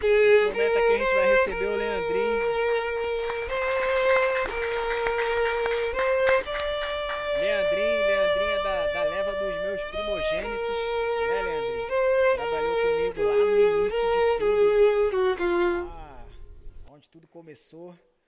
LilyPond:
\new Staff \with { instrumentName = "violin" } { \time 4/4 \tempo 4 = 121 gis'4 ais'4 c''4 ais'4~ | ais'2. c''4~ | c''4 ais'2. | c''4 d''2.~ |
d''1 | dis''4 ais'2. | c''4 ais'4. gis'4. | ais'4 gis'4. fis'8 f'4 | }